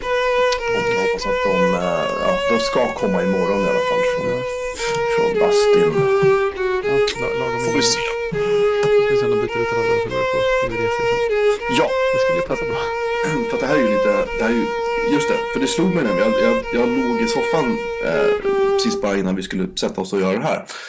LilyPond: \new Staff \with { instrumentName = "violin" } { \time 4/4 \tempo 4 = 101 b'4 ais'4 b'4 cis''4~ | cis''4 b'2. | ais'4 gis'4 g'4 fis'8 gis'8 | ais'2 gis'2 |
ais'4 c''4 ais'4 gis'8 ais'8 | c''4 ais'2 c''4 | ais'2. c''4 | ais'2~ ais'8 gis'8 g'4 | }